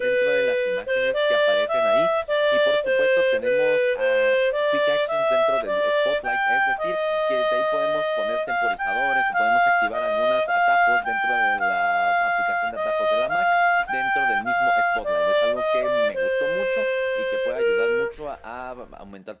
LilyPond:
\new Staff \with { instrumentName = "clarinet" } { \time 4/4 \tempo 4 = 106 b'4. c''8 d''4 e''4 | d''4 c''4 b'4 c''4 | d''4 e''4 d''4 g''4 | dis''2. f''8 g''8~ |
g''8 f''4 dis''4 f''4 g''8~ | g''8 f''2 dis''4 f''8~ | f''8 g''4 f''4 d''4 dis''8 | d''8 c''2~ c''8 ais'4 | }